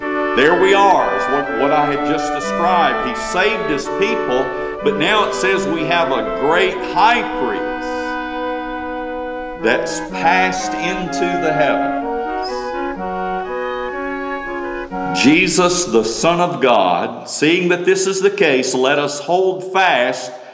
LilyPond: <<
  \new Staff \with { instrumentName = "flute" } { \time 4/4 \tempo 4 = 125 d''4 a''4 g''2 | fis''4 e''2. | d''1 | e''2 fis''2~ |
fis''1 | gis''4 fis''2 f''4~ | f''4 fis''4 gis''4 fis''4 | gis''2. fis''4 | }
  \new Staff \with { instrumentName = "oboe" } { \time 4/4 a'2 d''4 e''4~ | e''8 d''2~ d''8 cis''4 | a'2 b'2~ | b'8 a'16 g'16 c''4 b'2~ |
b'1~ | b'4 ais'4 c''4 gis'4~ | gis'4 ais'4 b'4 ais'4 | dis''4 cis''4. b'8 ais'4 | }
  \new Staff \with { instrumentName = "clarinet" } { \time 4/4 fis'4 e'4 b'4 a'4~ | a'4 b'4 a'4. g'8 | fis'2 g'2~ | g'8 fis'16 e'16 a'4 dis'2~ |
dis'1 | e'8 dis'8 cis'4 dis'4 cis'4~ | cis'4. fis'4 f'8 fis'4~ | fis'2 f'4 cis'4 | }
  \new Staff \with { instrumentName = "bassoon" } { \time 4/4 d'4 cis'4 b4 cis'4 | d'4 g4 a2 | d2 g8 a8 b8 g8 | c'4. a8 b2~ |
b1 | e4 fis4 gis4 cis4 | cis'4 ais8 dis'8 b8 cis'8 fis4 | b4 cis'4 cis4 fis4 | }
>>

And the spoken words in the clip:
there we are, is what, what I had just described. He saved his people, but now it says we have a great high priest that's passed into the heavens. Jesus, the Son of God, seeing that this is the case, let us hold fast